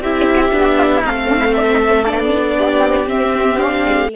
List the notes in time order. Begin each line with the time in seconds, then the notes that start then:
0.00 C4 E4 G4 E5
0.51 B3 D4
1.03 A3 C4 A4 F5
1.53 E5
2.05 B3 D4 D5
2.57 G4
3.06 C4 E5
3.56 D4 F5